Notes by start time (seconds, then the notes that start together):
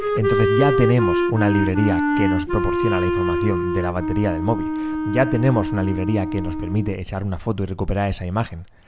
0.00 G#4
0.20 G4
0.95 F4
1.33 D#4
1.70 D4
2.46 F4
3.94 D#4